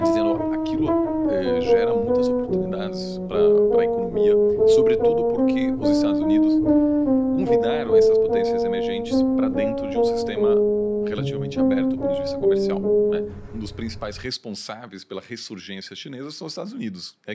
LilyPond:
\new Staff \with { instrumentName = "tuba" } { \time 4/4 \tempo 4 = 145 e'4 dis'4 e'8 dis'8 cis'8 b8 | ais4 b4 fis2 | gis4 ais4 gis4 a4 | ais4 c'4 d'4 dis'4 |
d'4 c'4 ais4 a4 | ais2 c'4 cis'4 | ais4 gis2 cis4 | c'4 cis'4 g4 gis4 | }